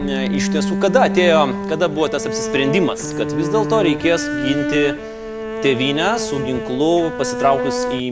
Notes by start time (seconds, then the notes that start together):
0.00 G3
2.00 A3
3.01 D3
4.00 D4
4.96 A3
7.00 B3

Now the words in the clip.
Iš tiesų, kada atėjo, kada buvo tas apsisprendimas, kad vis dėlto reikės ginti tėvynę su ginklu pasitraukus į